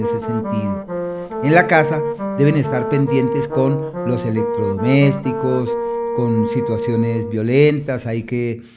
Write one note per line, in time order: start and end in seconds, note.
0.00 0.20 A#3
0.20 0.42 A3
0.42 0.85 G3
0.87 1.28 F3
1.28 1.72 A3
1.72 2.15 A#3
2.17 2.61 G3
2.62 3.04 A3
3.04 3.48 A#3
3.49 3.92 D#3
3.92 4.34 F3
4.34 4.75 A#3
4.75 4.97 A3
5.00 5.21 G3
5.23 5.64 A3
5.64 7.38 A#3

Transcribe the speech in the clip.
ese sentido. En la casa deben estar pendientes con los electrodomésticos, con situaciones violentas, hay que